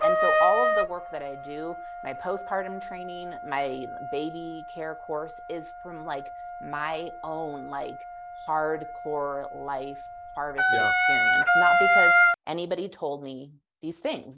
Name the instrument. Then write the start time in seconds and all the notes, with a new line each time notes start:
trumpet
0.00 D#5
0.87 F5
10.56 F#5
11.46 F5